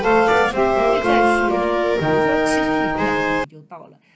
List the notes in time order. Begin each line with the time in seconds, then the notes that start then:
0.00 A3 A4 C5 F5
0.27 B3 D5
0.51 C4 G4 C5 E5
0.76 A#3
1.00 A3 F4 F5
1.49 A#3 A#4 D5
1.98 D#3 D#4 G5
2.45 D#4
2.97 G#3 C5 G#5